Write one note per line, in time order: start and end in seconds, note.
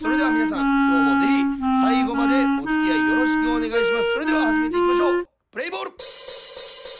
0.00 0.53 D#4
0.53 1.58 C#4
1.58 2.09 C4
2.09 2.62 C#4
2.63 3.68 D#4
3.70 4.21 A#4
4.21 4.70 D#4
4.70 5.23 F4